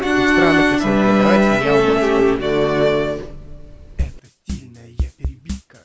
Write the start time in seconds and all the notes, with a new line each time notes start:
0.00 D4 F#4 F#5
0.79 G3 B4 E5
1.59 A3 C#4 A4
2.00 G4
2.39 D3 A3 F#4 D5